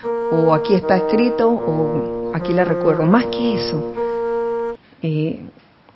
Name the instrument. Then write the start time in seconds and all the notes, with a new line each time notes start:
bassoon
0.02 A#3
0.81 D#3
1.56 A#2
2.38 F3
3.15 A#2
3.95 A#3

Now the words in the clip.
o aquí está escrito, o aquí la recuerdo. Más que eso, eh,